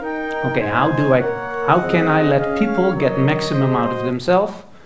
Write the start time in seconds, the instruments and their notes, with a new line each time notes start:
0.00 bassoon D#4, horn D#4, flute A#4, clarinet G5
0.59 bassoon G#3, flute C5, clarinet G#5
1.18 bassoon A#3, horn A#4, flute C#5, clarinet F#5
1.75 bassoon C4, horn G#4, flute D#5
2.36 bassoon C#4, clarinet F5
2.66 flute C#5
2.94 bassoon F#3, horn A#4, clarinet D#5
3.53 bassoon G#3, horn G#4, flute C5
3.84 horn F#4